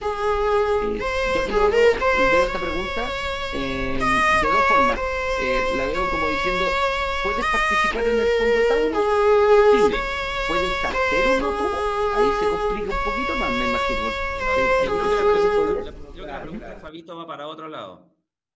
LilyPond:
\new Staff \with { instrumentName = "viola" } { \time 4/4 \tempo 4 = 121 gis'2 c''4 gis'8 ais'8 | c''4 cis''2. | dis''4 cis''4 c''2 | cis''2. dis''4 |
ais'2 gis'2 | cis''2 c''4 gis'4~ | gis'2 cis''2~ | cis''4 c''4 gis'2 | }